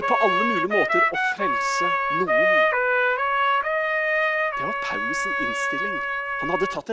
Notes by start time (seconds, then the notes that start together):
0.01 C#5
0.69 D#5
0.88 E5
1.13 F#5
1.38 C#5
2.26 D#5
2.72 B4
3.17 C#5
3.63 D#5
4.52 C#5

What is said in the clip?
på alle mulige måter å frelse noen. Det var Paulus' innstilling. Han hadde tatt